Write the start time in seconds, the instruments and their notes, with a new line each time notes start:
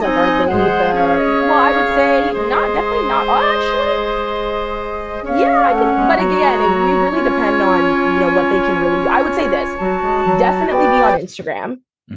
0.00 bassoon C4, clarinet D#4, oboe D#5, flute G#5
0.46 bassoon G#3, clarinet G#4, oboe C5, flute F#5
0.92 bassoon C#4, oboe C#5, flute F5
1.17 flute D#5
1.40 flute F5
1.87 bassoon C#3
2.33 bassoon G#3, oboe C5, flute D#5
5.22 bassoon C#4, oboe C#5, flute F5
5.69 bassoon A3, clarinet C#4, flute F#5
5.96 bassoon G#3
6.16 bassoon F#3, clarinet F#4, flute A#5
6.41 bassoon G#3
6.65 bassoon F#3
7.10 bassoon C#4, clarinet F4, flute G#5
9.76 bassoon F#3, clarinet F#4, flute A5
10.01 bassoon G#3
10.25 bassoon F#3
10.69 bassoon B3, oboe D5, flute G5